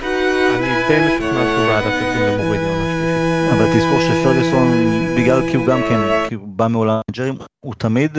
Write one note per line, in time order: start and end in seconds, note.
0.00 0.57 D#4
0.00 0.58 F#4
0.00 1.20 B4
0.00 0.61 F#5
0.57 1.17 E4
0.57 1.78 E4
0.57 1.20 G#5
1.18 1.78 A3
1.18 1.79 C#5
1.18 2.38 F#5
1.78 2.38 B3
1.78 2.40 D#4
1.78 5.69 B4
2.38 5.69 E3
2.38 6.29 E4
2.38 5.68 G#5
5.69 6.29 A3
5.69 6.29 C#5
5.69 6.29 E5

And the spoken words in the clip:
אני די משוכנע שהוא בעד לתת גם למוריניו עונה שלישית. אבל תזכור שפרגוסון, בגלל כי הוא גם כן, כי הוא בא מעולם המנג'רים, הוא תמיד